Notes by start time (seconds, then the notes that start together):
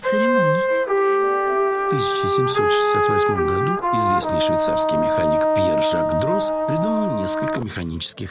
0.03 C5
0.87 G4
2.54 G#4
3.36 G4
3.81 F4
4.23 D#4